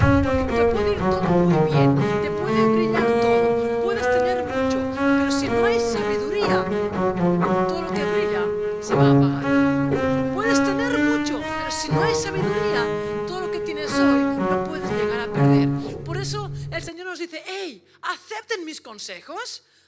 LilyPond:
\new Staff \with { instrumentName = "double bass" } { \time 4/4 \tempo 4 = 121 cis'8 c'8 ais8 gis8 fis8 f8 dis8 cis8 | gis4 a4 ais2 | b4 c'4 cis'4 ais4 | gis4 fis8 gis8 fis8 f8 fis4 |
gis2 cis4 cis'4 | c'4 cis'4 d'4 dis'4 | dis4 gis2. | cis'4 fis4 gis4 cis4 | }